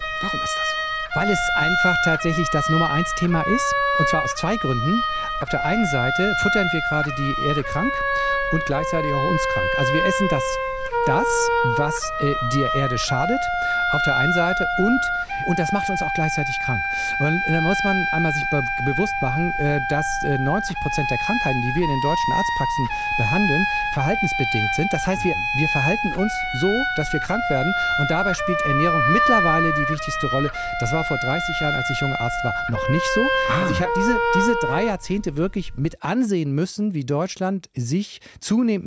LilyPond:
\new Staff \with { instrumentName = "oboe" } { \time 4/4 \tempo 4 = 55 dis''4 f''4 dis''4 cis''4 | dis''4 f''4. dis''8 cis''4 | c''2 ais'4 dis''4 | f''2 g''2~ |
g''2. gis''4 | ais''4 gis''4 g''4 gis''4 | fis''4 f''4 d''4. dis''8 | f''2 c''4 ais'4 | }